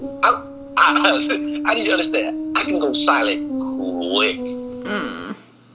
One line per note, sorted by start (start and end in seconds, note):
0.00 0.85 C#4
0.85 1.72 D4
1.72 2.60 D#4
2.63 3.47 D4
3.47 4.36 C4
4.36 5.24 B3